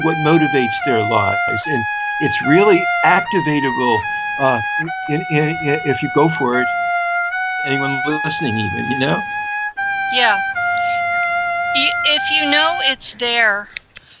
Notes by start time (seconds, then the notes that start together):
0.00 G5
0.80 F5
1.63 G#5
2.43 F5
3.25 A#5
4.02 G#5
4.86 F#5
6.52 F5
7.31 F#5
8.10 G#5
9.76 G5
10.54 F5
12.15 G5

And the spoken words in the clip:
what motivates their lies, and it's really activatable uh, in, in, in, if you go for it. Anyone listening, even you know. Yeah. If you know it's there,